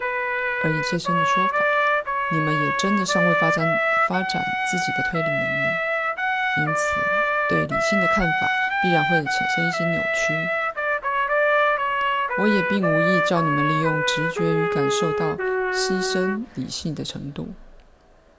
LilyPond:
\new Staff \with { instrumentName = "trumpet" } { \time 4/4 \tempo 4 = 117 b'2 cis''4 d''4 | cis''2 d''4 e''4 | fis''2 e''2 | fis''4 d''2 e''4 |
fis''4 g''4 fis''4 e''4~ | e''4 d''8 cis''8 d''4 cis''4 | b'4 d''4 cis''4 b'4 | gis'2 fis'2 | }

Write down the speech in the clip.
而以最深的说法。你们也真的尚未发展发展自己的推理能力，因此对理性的看法必然会产生一些扭曲。我也并无意叫你们利用直觉与感受到牺牲理性的程度。